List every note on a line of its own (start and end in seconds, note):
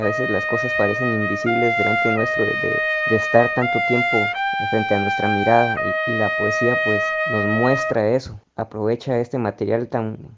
0.01 1.46 D#5
1.46 2.17 F5
2.17 3.61 D#5
3.61 4.34 F5
4.34 5.76 G5
5.76 7.93 D#5